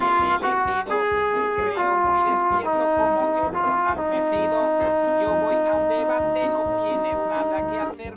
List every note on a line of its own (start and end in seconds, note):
0.00 0.41 F4
0.42 0.86 F#4
0.89 1.76 G#4
1.76 2.64 F4
2.64 3.52 D#4
3.53 3.96 F4
3.96 7.93 D#4